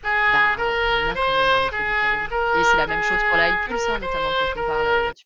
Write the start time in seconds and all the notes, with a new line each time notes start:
0.03 G#4
0.57 A#4
1.14 C5
1.71 G#4
2.31 A#4
2.87 G#4
3.69 A#4
4.01 C5
4.55 A#4